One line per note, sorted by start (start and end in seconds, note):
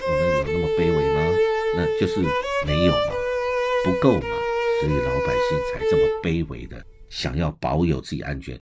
0.00 0.44 C5
0.46 2.22 A4
2.22 2.42 B4
2.42 2.65 C#5
2.67 3.09 D5
3.09 4.21 B4
4.21 4.87 A#4
4.88 5.77 B4
5.79 6.23 A4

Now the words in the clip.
我们有那么卑微吗？那就是没有嘛，不够嘛，所以老百姓才这么卑微的想要保有自己安全。